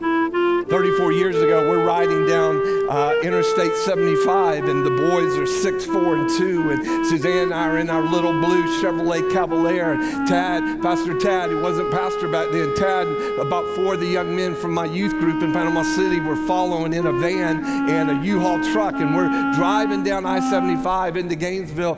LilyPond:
\new Staff \with { instrumentName = "clarinet" } { \time 4/4 \tempo 4 = 92 e'8 f'8 g'4 a'4 g'4~ | g'8 a'16 ais'16 a'4 g'4 fis'4~ | fis'4 e'4 dis'8 e'8 fis'8 dis'8 | e'2 fis'8 e'8 dis'8 cis'8 |
dis'8 e'8 fis'8 gis'2~ gis'8~ | gis'2. dis'4~ | dis'2 f'8 dis'8 cis'4 | dis'4 cis'2 c'4 | }